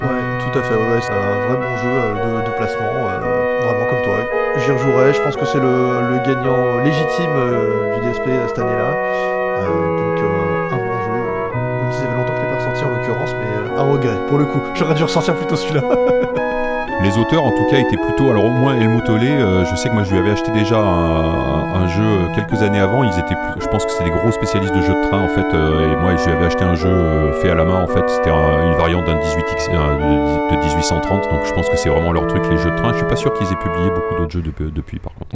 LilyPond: <<
  \new Staff \with { instrumentName = "trumpet" } { \time 4/4 \tempo 4 = 56 dis''4. e''8 fis''4 dis''4~ | dis''8 e''8 fis''4 dis''4 e''4 | dis''4 cis''4.~ cis''16 b'4~ b'16~ | b'8. fis''2~ fis''8 gis''8 a''16~ |
a''8. gis''4 fis''4 gis''4~ gis''16~ | gis''4 fis''4 e''4 fis''4 | d''4 e''4 d''4 e''4 | fis''4 e''4 d''4 cis''4 | }
  \new Staff \with { instrumentName = "horn" } { \time 4/4 b'2 cis''4 b'4~ | b'4 cis''4 b'4. ais'8 | b'2 ais'8. fis'4~ fis'16~ | fis'4.~ fis'16 ais'4 b'4 e'16~ |
e'16 fis'8 gis'8 a'8 b'2~ b'16~ | b'2 a'2 | b'4 cis''4 b'4 a'4~ | a'4 b'4 a'8 gis'8 a'4 | }
  \new Staff \with { instrumentName = "trombone" } { \time 4/4 fis'1 | gis'4 fis'2 e'4 | fis'4 gis'4 fis'8 e'16 dis'4~ dis'16~ | dis'8. cis'2 b8 dis'8 cis'16~ |
cis'16 b8 e'4~ e'16 dis'8. e'4~ e'16~ | e'4 d'4 e'4 d'8 e'8 | fis'4 g'4 fis'4 e'4 | d'4. b8 e'2 | }
  \new Staff \with { instrumentName = "tuba" } { \time 4/4 b,4 b4 ais4 b4 | ais8 gis8 ais4 b8 ais8 gis4 | fis4 e4 fis8. b,4~ b,16~ | b,8. ais4 fis4 b4 cis'16~ |
cis'16 dis'8 e'4 b4 e'4~ e'16 | e4 b4 cis'4 d'4 | b4 ais4 b4 cis'4 | d'4 gis4 e4 a4 | }
>>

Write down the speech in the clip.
Ouais, tout à fait. Ouais, c'est un vrai bon jeu de, placement, vraiment comme toi. J'y rejouerai. Je pense que c'est le, gagnant légitime du DSP cette année-là. Donc un bon jeu, même si ça fait longtemps que je l'ai pas ressorti en l'occurrence, mais euh, un regret pour le coup. J'aurais dû ressortir plutôt celui-là. Les auteurs, en tout cas, étaient plutôt. Alors, au moins, Helmut Olé, euh, je sais que moi, je lui avais acheté déjà un, un jeu euh, quelques années avant. Ils étaient plus, je pense que c'est des gros spécialistes de jeux de train, en fait. euh, et moi, je lui avais acheté un jeu fait à la main, en fait. C'était un- une variante d'un 18X, euh, de, de 1830. Donc, je pense que c'est vraiment leur truc, les jeux de train. Je suis pas sûr qu'ils aient publié beaucoup d'autres jeux de- depuis, par contre.